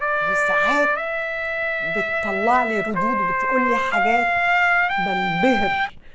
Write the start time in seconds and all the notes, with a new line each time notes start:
0.00 D5
0.96 E5
2.95 C5
3.91 F5
4.89 G5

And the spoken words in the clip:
وساعات بتطلع لي ردود وبتقول لي حاجات بنبهر.